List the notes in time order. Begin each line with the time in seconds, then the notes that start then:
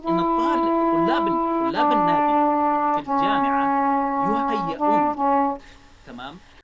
0.00 E4
1.72 D4
3.02 C#4
4.76 D4
5.14 C#4